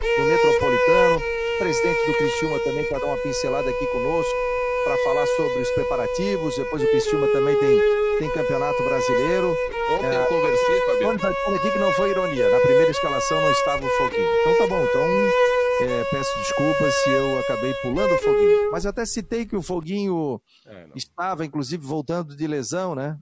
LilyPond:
\new Staff \with { instrumentName = "violin" } { \time 4/4 \tempo 4 = 102 ais'4 b'4 ais'2~ | ais'4 b'2.~ | b'2.~ b'8 a'8 | gis'2 b'2~ |
b'8 ais'8 b'2 cis''4~ | cis''4 b'4 cis''4. b'8 | ais'4 b'2 cis''4~ | cis''2~ cis''8 c''8 gis'4 | }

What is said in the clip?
no Metropolitano, presidente do Criciúma também para dar uma pincelada aqui conosco, para falar sobre os preparativos, depois o Criciúma também tem, tem campeonato brasileiro. Ontem é, eu conversei, Fabiano. Aqui que não foi ironia, na primeira escalação não estava o Foguinho. Então tá bom, então é, peço desculpas se eu acabei pulando o Foguinho. Mas até citei que o Foguinho é, estava, inclusive, voltando de lesão, né?